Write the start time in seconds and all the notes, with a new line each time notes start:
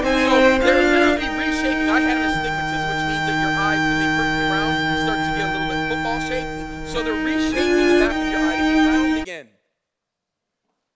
0.00 C4 D#4 C5 G#5
0.30 G5
0.61 D4 F4 F5
0.89 A#4
1.17 D#4 G5
2.34 D#3
6.94 D#4
7.51 D4 F4 G#5
8.09 D#4 G5